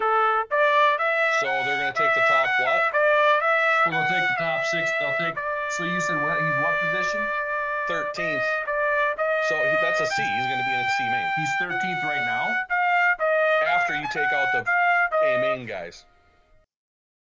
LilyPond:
\new Staff \with { instrumentName = "trumpet" } { \time 4/4 \tempo 4 = 123 a'4 d''4 e''4 fis''4 | e''4 fis''8 e''8 d''4 e''4 | fis''4 e''2 d''4~ | d''1~ |
d''8. dis''4 d''4 dis''4~ dis''16~ | dis''8. g''2.~ g''16 | fis''2 f''4 dis''4 | f''8 fis''16 gis''16 fis''4 f''4 dis''4 | }